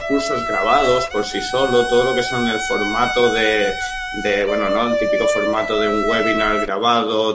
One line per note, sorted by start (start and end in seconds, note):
0.00 1.10 E5
1.10 4.43 F#5
4.46 5.56 D5
5.56 6.67 E5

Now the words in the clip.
cursos grabados por sí solo, todo lo que son el formato de, de, bueno, ¿no? El típico formato de un webinar grabado,